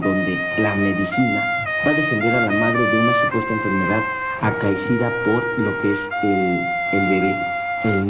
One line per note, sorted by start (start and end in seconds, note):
0.02 1.11 D#5
1.11 1.65 F5
1.65 2.20 D#5
2.20 2.48 F5
2.49 2.74 D#5
2.74 3.30 D5
3.30 4.41 C5
4.43 6.10 A#4
6.10 8.05 F5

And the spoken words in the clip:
donde la medicina va a defender a la madre de una supuesta enfermedad acaecida por lo que es el, el bebé, el